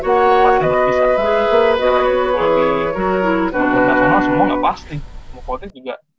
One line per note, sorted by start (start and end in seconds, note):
0.00 0.61 A#3
0.00 1.17 F#4
0.00 0.59 C#5
0.00 0.61 F#5
0.61 1.17 B3
0.61 2.93 B4
0.61 1.17 D#5
1.17 1.46 G#3
1.17 1.78 G#4
1.17 1.75 E5
1.50 1.78 A#3
1.78 2.37 B3
1.78 2.34 F#4
1.78 2.04 D#5
2.04 3.50 C#5
2.34 2.95 E3
2.34 2.92 G#4
2.93 3.53 F#3
2.93 3.22 F#4
2.93 3.52 A#4
3.22 3.51 E4
3.51 4.70 B2
3.51 4.69 D4
3.51 4.68 F#4
3.51 4.68 B4